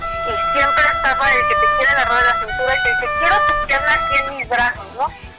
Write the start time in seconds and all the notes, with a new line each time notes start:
0.00 E5
1.23 D5
1.84 E5
2.46 F#5
3.04 D5
3.69 E5